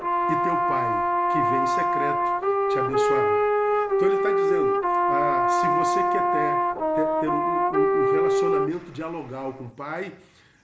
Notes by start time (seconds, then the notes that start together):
0.00 F4
2.41 G4
2.92 G#4
3.89 G4
4.82 F4
6.78 D#4
7.26 F4
7.73 G4